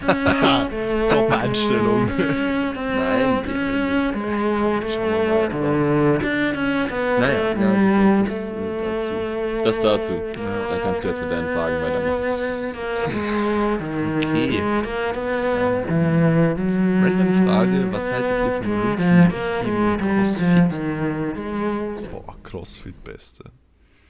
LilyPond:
\new Staff \with { instrumentName = "cello" } { \time 4/4 \tempo 4 = 87 cis'4 a4 gis4 cis'4 | c'4 cis'4 gis4 a4 | d4 d'8 cis'8 b8 a8 g4 | a2. ais4 |
b2~ b8 ais8 gis4 | dis4 gis8 ais8 b4 e4 | fis2 b4 gis8 f8 | ais8 gis8 g8 f8 dis4 gis4 | }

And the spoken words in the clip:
Ha, Top-Einstellung. Nein, ja, ja, schauen wir mal, aber ja. Naja, ja, so, das äh, dazu. Das dazu. Ja. Dann kannst du jetzt mit deinen Fragen weitermachen. Okay. Ähm, random Frage, was haltet ihr von olympischen Gewichtheben und Crossfit? Boah, Crossfit Beste.